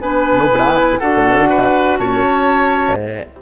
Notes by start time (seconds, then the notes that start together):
0.00 B3 D4 B4 G#5
0.50 E4
0.99 D4 F#4 A4 F#5
1.49 B4
1.97 C#4 C#5 A5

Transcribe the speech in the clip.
no braço, que também está sendo é,